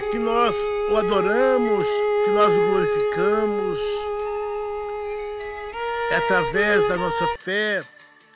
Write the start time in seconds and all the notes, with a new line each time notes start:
0.00 G#4
5.72 A#4
6.53 G#4
6.96 A#4